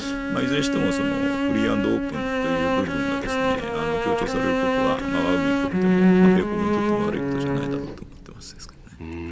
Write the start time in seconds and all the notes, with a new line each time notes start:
0.00 C#4
2.13 C4
2.87 C#4
3.26 C4
3.58 A#3
4.27 C4
4.99 C#4
5.72 F#3
6.40 G#3
7.15 C#3